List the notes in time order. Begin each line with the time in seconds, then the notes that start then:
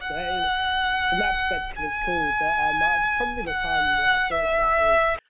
0.00 F#5
1.75 G#5
3.46 F#5
4.31 E5